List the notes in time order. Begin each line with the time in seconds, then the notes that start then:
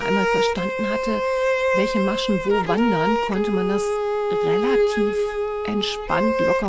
0.00 A#4
0.56 C5
2.49 A#4
2.66 G#4
2.76 A#4
3.33 G#4
6.08 C5